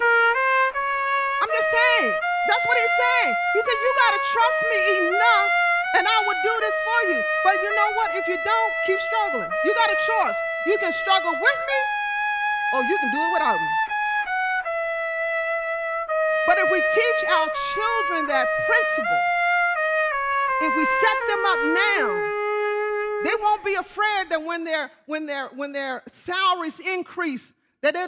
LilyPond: \new Staff \with { instrumentName = "trumpet" } { \time 4/4 \tempo 4 = 82 ais'8 c''8 cis''4 dis''4 f''4~ | f''4 cis''4 dis''4 f''4 | fis''4 dis''4. e''16 fis''16 e''4~ | e''4 dis''4 e''2 |
gis''2 a''4 gis''8 fis''8 | e''2 dis''2 | cis''4 dis''4 f''4 dis''8 cis''8 | c''4 ais'4 gis'2 | }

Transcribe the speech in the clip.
I'm just saying. That's what he's saying. He said, You got to trust me enough and I will do this for you. But you know what? If you don't, keep struggling. You got a choice. You can struggle with me or you can do it without me. But if we teach our children that principle, if we set them up now, they won't be afraid that when their when their when their salaries increase, that they